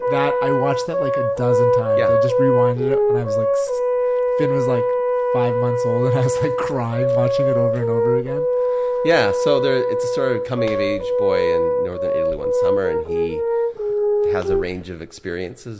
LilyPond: \new Staff \with { instrumentName = "horn" } { \time 4/4 \tempo 4 = 131 b'2 cis''4 b'4 | cis''4 b'4 gis'4 cis''4 | b'1~ | b'2. cis''4~ |
cis''4 ais'4 b'2~ | b'2. cis''4 | b'2 cis''4 b'4 | ais'8 gis'8 ais'4 gis'4. g'8 | }